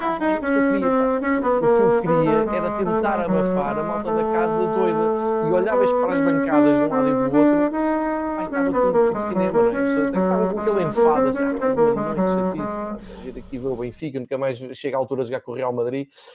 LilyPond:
\new Staff \with { instrumentName = "bassoon" } { \time 4/4 \tempo 4 = 148 e'8 dis'8 cis'4 c'4 cis'8 b8 | ais4 b8 a8 gis4 a8 gis8 | fis4 gis4 a2~ | a2 b4 cis'4 |
d'4 c'4 d'4 dis'4~ | dis'4 cis'8 b8 ais8 gis8 fis8 ais8 | cis'4 fis4 gis4 ais8 c'8 | cis'8 c'8 ais8 gis8 fis4 gis4 | }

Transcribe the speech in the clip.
mas não era isto que eu queria, pá. O que eu queria era tentar abafar a malta da casa doida e olhavas para as bancadas de um lado e do outro e pá, estava tudo tipo cinema, não é? estavam com aquele enfado assim, ah, mais uma noite chatice, pá, vir aqui ver o Benfica, nunca mais chega a altura de jogar com o Real Madrid.